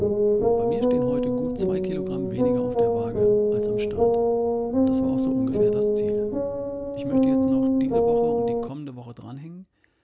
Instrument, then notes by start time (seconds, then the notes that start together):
tuba
0.00 G#3
0.41 A#3
0.80 B3
1.58 F#3
2.38 B3
2.74 A#3
3.14 G#3
3.97 A#3
4.73 C4
5.53 G#3
6.32 C#4
7.11 C4
7.90 A#3